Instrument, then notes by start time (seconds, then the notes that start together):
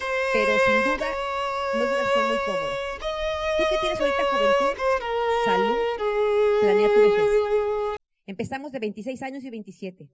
violin
0.00 C5
0.99 C#5
3.00 D#5
4.00 C#5
4.77 C5
5.00 A#4
5.97 G#4